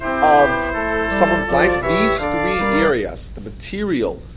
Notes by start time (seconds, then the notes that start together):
0.00 C4 E4 G4 C5
0.36 B3
0.72 A3 A4
1.09 G3
1.46 F3 F4 D5
1.80 E3 G4 C#5 E5
2.17 D3 A4 D5 F5
2.58 G3 A#4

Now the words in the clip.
of someone's life, these three areas the material,